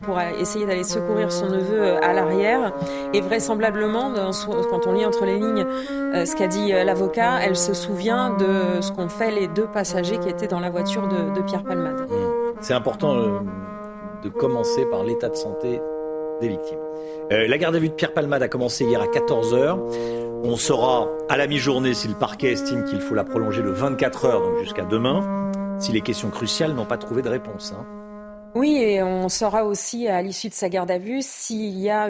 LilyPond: \new Staff \with { instrumentName = "bassoon" } { \time 4/4 \tempo 4 = 67 gis4 f4 dis4 cis4 | gis4 ais4 c'8 cis'8 dis'8 dis8 | f4 g4 gis4 f4 | g4 c'8 ais8 gis8 g8 gis4 |
ais4 dis2.~ | dis4 ais4 ais,4 dis4 | gis4 cis'4 c'4 ais8 gis8 | g4 gis2. | }